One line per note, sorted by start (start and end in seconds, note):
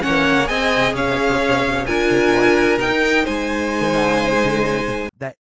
0.00 0.49 A#3
0.00 0.45 C#4
0.00 0.48 C#5
0.00 0.47 F#5
0.45 0.93 C4
0.45 1.84 G#4
0.45 0.94 D#5
0.45 0.93 G#5
0.93 1.85 C#4
0.93 1.87 C#5
0.93 1.86 F5
1.86 2.78 D4
1.86 2.79 F4
1.86 3.24 A#4
1.86 2.78 G#5
2.78 3.24 D#4
2.78 5.09 D#4
2.78 3.26 G5
3.24 5.09 G#3
3.24 5.09 C5
3.24 5.09 G#5